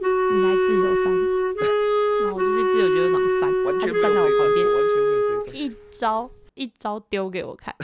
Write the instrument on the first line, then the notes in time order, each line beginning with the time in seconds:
clarinet
0.00 F#4
1.54 G#4
2.35 F#4
3.90 G#4